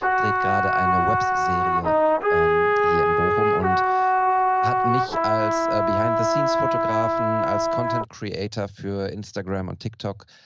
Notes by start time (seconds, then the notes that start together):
0.02 F#4
1.84 D#4
2.22 G#4
3.62 F#4
5.12 E4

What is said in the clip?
dreht gerade eine Webserie ähm, hier in Bochum und hat mich als äh, Behind-the-Scenes-Fotografen, als Content-Creator für Instagram und TikTok